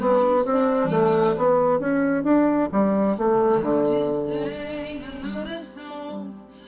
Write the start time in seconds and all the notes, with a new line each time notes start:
0.00 B3
0.44 C4
0.90 A3
1.37 B3
1.79 C#4
2.23 D4
2.72 G3
3.17 A3
3.61 D3